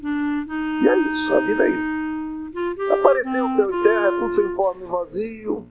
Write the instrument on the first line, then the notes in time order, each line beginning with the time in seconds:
clarinet
0.00 D4
0.46 D#4
2.52 F4
2.76 G4
3.21 C4
3.68 F4